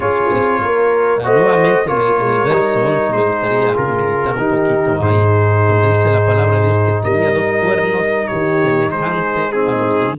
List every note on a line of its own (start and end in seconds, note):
0.00 0.30 C#4
0.00 1.20 F4
0.00 0.60 G#4
0.00 1.22 C#5
0.31 0.61 C4
0.61 1.23 A#3
0.61 1.24 A#4
1.23 1.88 A3
1.23 1.85 F#4
1.23 1.86 C5
1.23 1.88 D#5
1.86 2.20 A#3
1.86 2.48 F4
1.86 3.13 A#4
1.86 3.12 C#5
2.20 2.50 G#3
2.50 3.11 G3
2.50 3.74 D#4
3.11 3.74 G#3
3.11 4.38 G#4
3.11 3.75 C5
3.74 4.37 C#3
3.74 4.36 F4
3.74 5.01 A#4
4.37 4.99 D#3
4.37 9.52 D#4
4.37 4.99 G4
4.99 7.03 G#2
4.99 7.03 G#4
4.99 7.03 C5
7.03 8.28 G3
7.03 8.28 A#4
7.03 8.27 D#5
8.27 8.91 D#3
8.27 8.90 G4
8.27 8.89 C#5
8.90 10.15 G#3
8.90 9.53 G#4
8.90 9.51 C5
9.51 10.15 C4
9.51 10.15 D#4
9.51 10.14 G#4